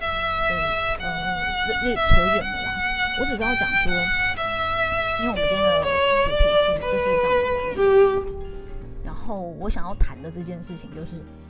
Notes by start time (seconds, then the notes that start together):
0.00 E5
0.99 F#5
1.96 E5
2.41 F#5
3.41 G5
3.87 F#5
4.37 E5
5.36 D5
5.83 C#5
6.28 D5
6.81 B4
7.75 G4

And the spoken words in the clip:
所以，呃，这就扯远了啦。我只知道讲说，因为我们今天的主题是这世界上没有完美的人嘛。然后我想要谈的这件事情就是，